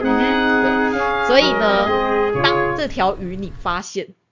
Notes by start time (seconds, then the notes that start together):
0.00 C4 D#4 G#4 F#5
0.92 C#4 F5
1.40 F#3 A#4 D#5
1.65 C4
1.74 A#3
1.84 G#3 C4 G#4
2.33 C#3 F4 C#5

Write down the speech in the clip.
嗯哼，对所以呢，当这条鱼你发现